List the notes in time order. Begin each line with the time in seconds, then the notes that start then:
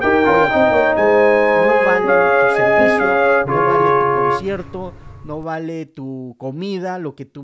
0.00 D#4 G4 A#4 G5
0.24 C#4 F4
0.48 C4 D#4 D#5
0.71 A#3 C#5
0.96 G#3 C5 G#5
1.67 G#4
2.03 C#4 C#5 F5
2.52 D#5 G#5
2.77 C4
2.97 C#4 C#5 F5
3.44 C#3 F4 G#4 C#5